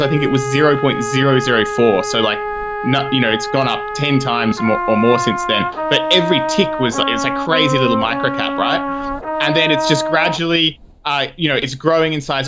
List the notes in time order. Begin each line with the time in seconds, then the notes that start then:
0.00 G#4
4.57 F4
5.75 D#4
6.92 C#4
7.48 C4
8.07 C#4
9.23 D#4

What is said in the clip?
I think it was 0.004. So like, not you know, it's gone up 10 times more, or more since then. But every tick was it's a crazy little microcap, right? And then it's just gradually, uh, you know, it's growing in size.